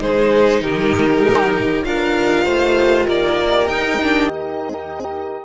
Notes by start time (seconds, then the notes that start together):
0.00 G#3 D#4 G#4 C5
0.61 D#3 G4 A#4
1.22 D#4
1.83 D4 F4 A#4 F5
2.44 A3 C5
3.05 A#3 A#4 D5
3.67 D#4 G5
4.02 D4